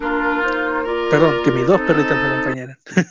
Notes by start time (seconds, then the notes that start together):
0.00 A#3 D4 F4 A#4
0.42 D#4 C5
0.83 F4 A#4 D5
1.68 C4 D#4 A4 D#5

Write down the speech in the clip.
Perdón, que mis dos perritas me acompañaran.